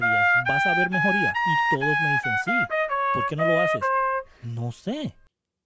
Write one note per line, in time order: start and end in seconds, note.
0.00 0.45 F5
0.45 0.89 G5
0.91 1.34 G#5
1.34 1.79 A#5
1.80 2.22 G#5
2.22 2.45 F#5
2.46 2.68 F5
2.70 2.88 D#5
2.88 3.33 C#5
3.38 3.81 D#5
3.81 4.26 C5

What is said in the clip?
días, ¿vas a ver mejoría? Y todos me dicen, sí. ¿Por qué no lo haces? No sé.